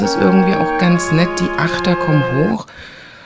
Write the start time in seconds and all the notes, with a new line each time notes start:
0.00 A#3 C#4 C#5 G5
0.45 D#4
0.84 G#3 F4 G#5
1.68 F3 C5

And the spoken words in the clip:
es irgendwie auch ganz nett, die Achter kommen hoch.